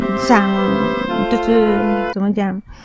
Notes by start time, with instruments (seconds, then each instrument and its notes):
0.00 bassoon C4, clarinet G4, oboe C5, flute E5
0.54 bassoon B3
1.06 bassoon A3, clarinet F4, flute F5
1.64 oboe B4